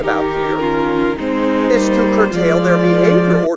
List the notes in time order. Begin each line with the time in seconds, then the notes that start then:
0.00 D#3 D#4 G4 A#4
0.59 C#4 F4
1.16 G#3 C4 D#4 C5
1.72 G3 A#3
2.30 F3 G#3 F4 D5